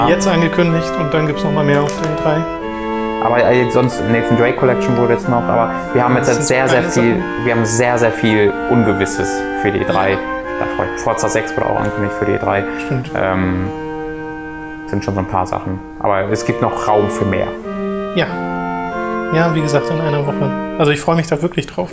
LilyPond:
<<
  \new Staff \with { instrumentName = "clarinet" } { \time 4/4 \tempo 4 = 92 d''4 e''4 d''4 e''4 | cis''2 d''4 e''4 | f''2. gis''4 | g''4 f''4 g''4 gis''8 g''8 |
gis''4 g''4 f''2 | g''1~ | g''4 d''2 dis''4 | f''2 d''4 dis''4 | }
  \new Staff \with { instrumentName = "flute" } { \time 4/4 b'4 c''4 b'2 | a'2 f'4 ais'4 | c''4. ais'4 a'8 ais'4~ | ais'4. gis'8 g'4 c''4~ |
c''8 ais'4. c''4 ais'4~ | ais'1~ | ais'1 | a'4 c''4 ais'2 | }
  \new Staff \with { instrumentName = "clarinet" } { \time 4/4 g'2. e'4~ | e'2 d'4 g'4 | c'4 d'4 dis'4 f'4 | dis'4 d'2 dis'4 |
f'4 dis'2 d'4 | dis'1~ | dis'4 f'2 g'4 | c'4 f'2 dis'4 | }
  \new Staff \with { instrumentName = "double bass" } { \time 4/4 g4 c'4 g4 gis4 | a2 ais4 g4 | f4 ais4 c'4 d'4 | dis'4 ais4 b4 c'4 |
d'4 dis'4 gis4 ais4 | dis1~ | dis4 ais4 a4 g4 | f4 a4 ais4 g4 | }
>>